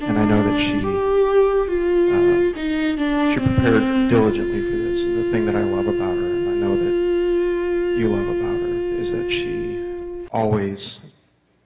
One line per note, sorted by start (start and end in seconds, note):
0.00 0.83 D4
0.83 1.68 G4
1.68 2.53 F4
2.55 2.97 D#4
2.97 3.38 D4
3.38 4.24 C4
4.26 10.26 F4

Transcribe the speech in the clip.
And I know that she. Uh, she prepared diligently for this. And the thing that I love about her, and I know that you love about her, is that she always,